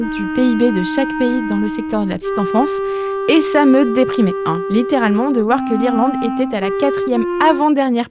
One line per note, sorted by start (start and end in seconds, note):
0.00 2.17 D#4
2.21 5.46 G4
5.46 6.56 C4
6.58 7.11 G4
7.11 7.62 F4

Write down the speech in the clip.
du PIB de chaque pays dans le secteur de la petite enfance, et ça me déprimait, hein, littéralement, de voir que l'Irlande était à la quatrième avant-dernière